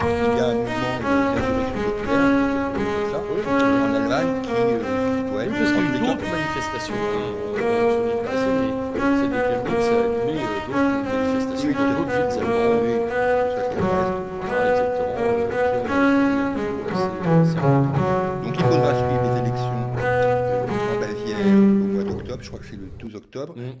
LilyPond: \new Staff \with { instrumentName = "double bass" } { \time 4/4 \tempo 4 = 87 ais4 dis'8 cis'8 c'8 gis8 cis'4 | gis4 cis'4 c'8 ais8 c'4 | d'4 dis'4 gis4 ais4 | c'4 cis'8 b8 ais4 dis'8 cis'8 |
c'4 cis'8 b8 ais4 b4 | fis4 b4 ais8 b8 cis'4 | gis8 fis8 e8 cis8 fis4 b,4~ | b,4 b4 gis4 g4 | }